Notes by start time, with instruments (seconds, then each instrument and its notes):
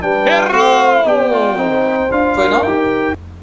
0.00 tuba G3, trombone D4, horn B4, trumpet G5
0.49 tuba A3, trombone C4, horn C5, trumpet F5
1.04 tuba B3, trombone G4, horn D5, trumpet G5
1.31 trombone F4
1.56 tuba C4, trombone D#4, horn C5
2.11 tuba D4, trombone F4, trumpet F5
2.36 horn A#4
2.63 tuba D#4, trombone G4, trumpet G5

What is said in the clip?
Errou! Foi não?